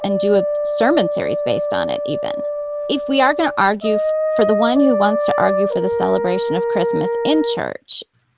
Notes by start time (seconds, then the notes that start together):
0.00 D5
3.81 D#5
4.75 D5
5.70 A#4